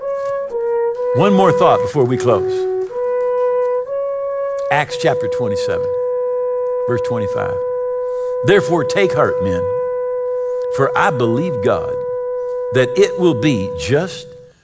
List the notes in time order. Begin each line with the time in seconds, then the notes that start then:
0.00 C#5
0.50 A#4
0.95 B4
1.95 F#4
2.89 B4
3.85 C#5
4.88 B4